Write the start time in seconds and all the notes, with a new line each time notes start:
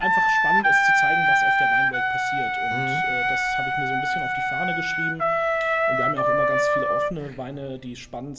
0.00 A5
0.63 G5
1.92 F#5
5.19 E5
6.16 D5